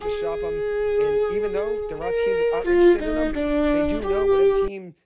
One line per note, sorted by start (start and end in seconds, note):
0.00 2.00 G#4
2.01 2.64 A#4
2.64 2.98 F4
3.00 3.33 D#4
3.34 4.01 D4
4.03 4.68 G4